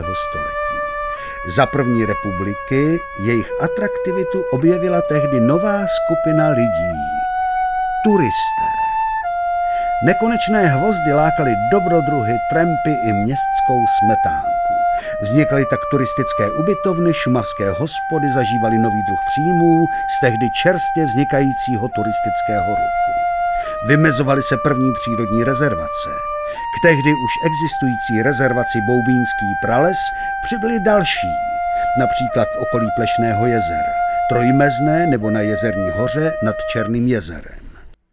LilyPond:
\new Staff \with { instrumentName = "flute" } { \time 4/4 \tempo 4 = 52 d''4 cis''2 b'4 | d''4 e''4 fis''4 a''4 | f''2.~ f''8 g''8~ | g''8 f''8 dis''8 d''2 g''8~ |
g''2. f''4~ | f''8 dis''8 d''2 ais''4 | g''2. f''4 | dis''8 f''2 dis''4. | }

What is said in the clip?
století. Za první republiky jejich atraktivitu objevila tehdy nová skupina lidí– turisté. Nekonečné hvozdy lákaly dobrodruhy, trempy i městskou smetánku. Vznikaly tak turistické ubytovny, šumavské hospody zažívaly nový druh příjmů z tehdy čerstvě vznikajícího turistického ruchu. Vymezovaly se první přírodní rezervace. K tehdy už existující rezervaci Boubínský prales přibyly další, například v okolí Plešného jezera, Trojmezné nebo na Jezerní hoře nad Černým jezerem.